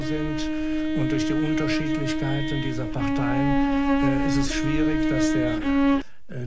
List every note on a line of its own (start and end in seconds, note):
0.00 2.98 D#4
2.98 4.48 C#4
4.49 5.61 D#4
5.62 6.00 C#4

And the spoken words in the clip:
sind. Und durch die Unterschiedlichkeiten dieser Parteien äh, ist es schwierig, dass der, äh,